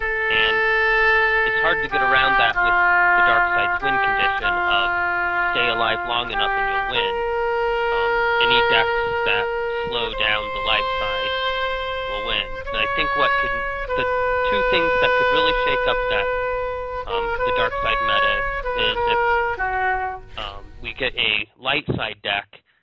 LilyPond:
\new Staff \with { instrumentName = "oboe" } { \time 4/4 \tempo 4 = 95 a'2. g'4 | f'2 g'4 f'4~ | f'2 g'4 ais'4~ | ais'1 |
c''1 | cis''2 b'2~ | b'2. ais'8 b'8 | cis''4. b'8 ais'4 fis'4 | }